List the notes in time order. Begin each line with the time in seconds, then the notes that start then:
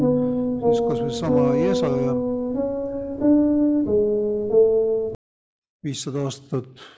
0.00 B3
0.61 A#3
1.27 B3
2.54 C#4
3.20 D4
3.85 G#3
4.49 A3